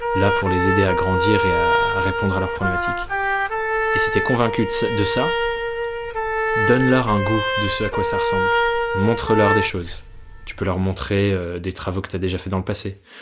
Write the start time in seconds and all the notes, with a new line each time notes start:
0.00 A#4
0.45 A4
0.87 A#4
2.60 F4
3.08 G4
3.49 A4
4.40 A#4
6.14 A4
7.06 C5
7.91 A#4
9.25 A4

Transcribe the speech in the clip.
là pour les aider à grandir et à, répondre à leurs problématiques. Et si tu es convaincu de ça, donne-leur un goût de ce à quoi ça ressemble. Montre-leur des choses. Tu peux leur montrer euh, des travaux que tu as déjà fait dans le passé.